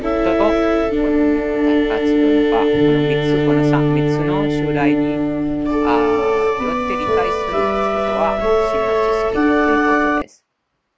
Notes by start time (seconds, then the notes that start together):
0.00 C#4 E4 A4 E5
0.90 D4 F#5
2.73 D3
4.78 D4
5.65 A4 D5
6.13 C#4
6.58 B3 B4
7.06 A3
7.51 G3 E5
8.40 A3 A4 C#5
9.34 D4 D5 F#5